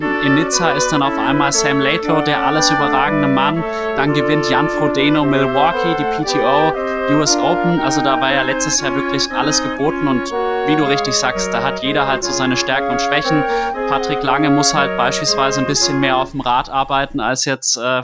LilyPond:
<<
  \new Staff \with { instrumentName = "flute" } { \time 4/4 \tempo 4 = 118 d''2 e''2 | fis''4 g''8 fis''8 e''2 | d''2~ d''16 e''4 fis''8.~ | fis''16 g''4 dis''4 f''4 g''8.~ |
g''16 gis''2.~ gis''8.~ | gis''16 fis''4 f''8 dis''2~ dis''16 | cis''4 f''4 g''4 gis''8 fis''8 | f''4 dis''2 cis''4 | }
  \new Staff \with { instrumentName = "oboe" } { \time 4/4 a'4 b'4 a'8 b'8 cis''4 | d''2. cis''4 | a'4.~ a'16 b'8 c''4.~ c''16~ | c''16 d''4 c''4 ais'4.~ ais'16~ |
ais'16 c''4 cis''4 dis''4 cis''8.~ | cis''2.~ cis''16 c''8. | gis'4 cis''2 dis''4 | cis''2 c''4 gis'4 | }
  \new Staff \with { instrumentName = "clarinet" } { \time 4/4 fis'2 e'4 a'4~ | a'4 d'4 b'4 a'8. g'16 | f'2~ f'16 g'4 a'8.~ | a'16 g'2 f'4 dis'8.~ |
dis'4~ dis'16 f'4 dis'4 f'8.~ | f'16 fis'4 gis'4 ais'4 gis'8 fis'16 | f'4 gis'4 ais'4 gis'4~ | gis'4 ais'4 gis'8. fis'16 f'4 | }
  \new Staff \with { instrumentName = "bassoon" } { \time 4/4 d'8 cis'8 b4 cis'4 a4 | d'8 cis'8 b8 a8 g4 a4 | d4~ d16 d'4 c'4 b8 a16~ | a16 b4 c'4 d'4 dis'8.~ |
dis'16 c'4 cis'4 c'4 cis'8.~ | cis'16 ais4 gis4 fis4 gis8. | cis4 cis'4 c'8 ais8 c'4 | cis'4 fis4 gis4 cis4 | }
>>